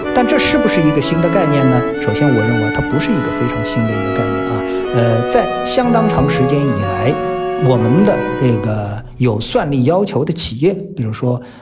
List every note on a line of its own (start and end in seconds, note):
0.00 0.97 B3
0.00 0.98 D4
0.00 0.48 F#4
0.00 1.00 D5
0.49 1.22 B4
0.97 1.94 C#4
0.97 1.93 E4
0.97 1.93 E5
1.23 2.91 A4
1.93 3.87 D4
1.93 2.90 D4
1.93 2.90 F#5
2.91 3.86 G#3
2.91 3.86 B4
2.91 4.83 E5
3.86 4.83 A#3
3.86 4.84 C#4
3.86 5.80 F#4
4.83 5.82 B3
4.83 6.31 B3
4.83 5.80 D#5
5.81 6.80 E3
5.81 6.79 G#4
5.81 7.75 C#5
6.31 6.55 A#3
6.56 6.80 G#3
6.80 7.76 F#3
6.80 7.75 A#3
6.80 8.74 F#4
7.75 8.72 B2
7.75 8.72 D#4
7.75 8.72 B4